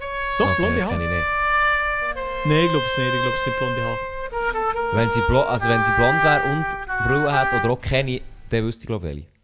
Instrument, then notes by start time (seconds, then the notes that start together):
oboe
0.00 C#5
0.88 D5
2.15 C5
4.31 A#4
4.53 A4
4.74 A#4
5.59 G4
6.86 F#4
7.30 G4